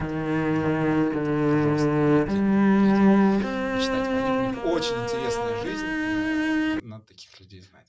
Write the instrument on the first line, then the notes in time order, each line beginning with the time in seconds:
cello
0.00 D#3
1.13 D3
2.26 G3
3.42 C4
4.53 A#3
5.66 D#4